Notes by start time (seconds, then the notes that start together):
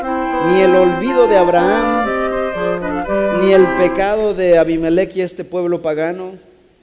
0.00 C4 E4 C5 G5
0.29 B3
0.56 C4
1.03 F4 A5
1.26 D#4
1.53 B3 D4 D5 G5
1.81 F5
2.02 C4 G4 D#5
2.30 C5
2.52 F3 G#4 D5
2.79 D4 B4 D#5
2.89 A4 F5
3.04 G3 G4 B4 D5
3.30 F4
3.51 C3 E4 G4 C5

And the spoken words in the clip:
Ni el olvido de Abraham, ni el pecado de Abimelech y este pueblo pagano,